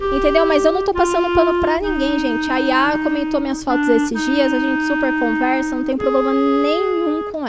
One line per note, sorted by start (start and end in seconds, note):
0.00 0.91 G4
0.92 1.80 F4
1.80 3.63 D#4
3.65 4.11 D4
4.12 5.95 D#4
5.96 7.33 G#4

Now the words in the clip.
entendeu? Mas eu não tô passando pano pra ninguém, gente. A Iá comentou minhas fotos esses dias, a gente super conversa, não tem problema nenhum com